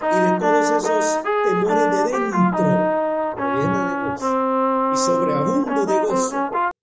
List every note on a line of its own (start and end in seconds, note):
0.01 0.41 D#4
0.41 0.83 D4
0.84 1.24 D#4
1.24 1.66 G#4
1.68 2.10 D4
2.12 2.32 G4
2.32 2.52 F4
2.52 3.36 D#4
3.38 4.19 C#4
4.19 5.66 C4
5.68 5.87 C#4
5.87 6.08 D#4
6.09 6.30 C4
6.30 6.51 C#4
6.53 6.71 F4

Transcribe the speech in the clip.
y de todos esos temores de dentro, pero me llena de gozo y sobreabundo de gozo,